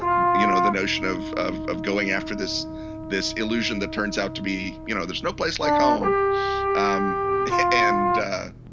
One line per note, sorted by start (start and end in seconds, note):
0.00 0.74 F4
0.74 5.61 D#4
5.61 5.99 D4
6.03 7.49 G4
7.49 8.23 F4